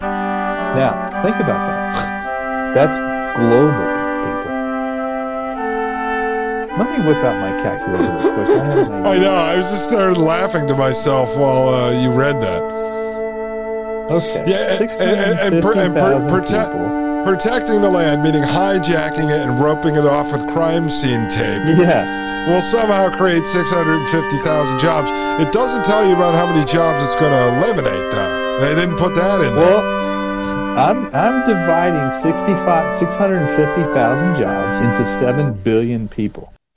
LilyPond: <<
  \new Staff \with { instrumentName = "flute" } { \time 4/4 \tempo 4 = 54 g'4 d''4 e''4 d''4 | e''4 fis''4 g''2 | fis''4 e''2.~ | e''2 fis''2~ |
fis''2. g''4~ | g''4 ais''4 a''4 g''4 | f''4 dis''4 d''2 | e''4 d''4 c''4 b'4 | }
  \new Staff \with { instrumentName = "oboe" } { \time 4/4 d'4 g'2.~ | g'4 a'4 b'4 a'4~ | a'1~ | a'1~ |
a'2. ais'4~ | ais'4 d''4 dis''8 f''8 ais'8 c''8 | d''4 c''4 b'2 | g'4 a'4 g'8 fis'8 g'4 | }
  \new Staff \with { instrumentName = "clarinet" } { \time 4/4 b8 a8 b4 c'4 d'4 | c'2 d'4 e'4 | d'4 cis'2.~ | cis'2 d'2~ |
d'1~ | d'4 g'2.~ | g'2. d'4 | c'4. a8 d'2 | }
  \new Staff \with { instrumentName = "bassoon" } { \time 4/4 g8 fis8 g4 c'4 b4 | c'4 a4 b4 cis'4 | d'4 a2.~ | a2 d'2~ |
d'4 d2 g4~ | g2 c'8 d'8 dis'4 | b4 c'4 g2 | c'4 fis4 d4 g4 | }
>>